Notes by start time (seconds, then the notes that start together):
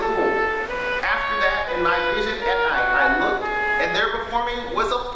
0.00 A4
0.68 B4
1.02 C#5
1.67 B4
2.39 A#4
2.72 F#4
3.40 G#4